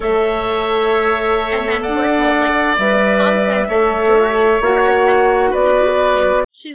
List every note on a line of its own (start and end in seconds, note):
0.00 1.84 A3
0.00 2.77 A4
0.00 1.82 C#5
0.00 1.82 E5
1.82 2.78 D4
1.82 3.67 D5
1.82 2.74 F#5
2.78 3.68 G3
2.78 3.70 B4
2.78 4.62 E5
3.68 4.60 A3
3.68 4.62 A4
3.68 5.50 C#5
4.60 5.52 A#3
4.60 6.45 F#4
4.60 5.53 F#5
5.50 6.45 B3
5.50 6.42 B4
5.50 6.45 D5